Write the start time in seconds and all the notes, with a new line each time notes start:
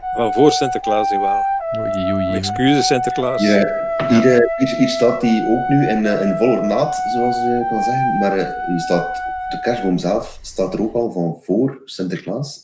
0.00 F#5
0.80 G5
1.60 E5
2.41 F#5
3.20 E5
5.20 F#5
6.01 E5
6.81 F#5
7.59 G5
8.36 F#5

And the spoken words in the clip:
Van voor Sinterklaas wel. Oei, oei, oei. Excuses Sinterklaas. Hier, eh, hier, hier, hier staat die ook nu in, eh, in volle ornaat, zoals je kan zeggen. Maar eh, hier staat, de kerstboom zelf staat er ook al van voor Sinterklaas.